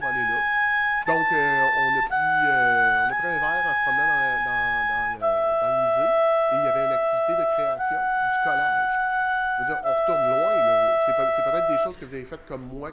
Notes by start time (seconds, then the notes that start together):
0.00 G#5
1.04 A5
2.10 F#5
3.10 G#5
5.21 E5
7.77 F#5
9.82 E5